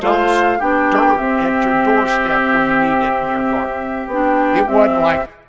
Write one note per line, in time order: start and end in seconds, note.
0.00 0.58 A3
0.00 0.59 F4
0.00 0.58 C5
0.00 0.61 F5
0.58 1.19 B3
0.58 1.17 D4
0.58 5.24 G4
0.58 1.17 G5
1.17 4.08 C4
1.17 4.07 C4
1.17 4.09 E5
4.07 4.65 B3
4.07 4.66 D4
4.07 4.67 G5
4.66 5.24 C4
4.66 5.26 C4
4.66 5.25 E5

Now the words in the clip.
dumps dirt at your doorstep when you need it in your garden. It wasn't like,